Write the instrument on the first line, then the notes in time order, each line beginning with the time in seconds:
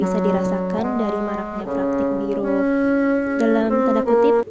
bassoon
0.00 F#3
0.81 G#3
1.64 C#3
2.41 C#4
3.69 C4
4.05 A#3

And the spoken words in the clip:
bisa dirasakan dari maraknya praktik biro dalam tanda kutip